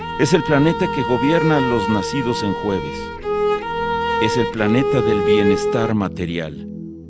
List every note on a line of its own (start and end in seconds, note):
0.00 3.18 A#4
3.22 3.61 G#4
3.61 4.52 A#4
4.57 5.91 G#4